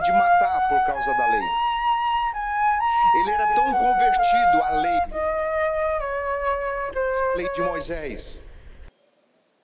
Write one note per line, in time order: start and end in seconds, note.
0.00 0.46 F5
0.46 0.92 F#5
0.94 1.40 G#5
1.40 2.32 A#5
2.33 2.79 G#5
2.79 3.25 A#5
3.26 3.71 G#5
3.71 4.17 F#5
4.17 4.61 F5
4.61 4.83 F#5
4.83 5.06 F5
5.11 5.99 D#5
5.99 6.92 C#5
6.94 7.40 C5
7.41 7.87 C#5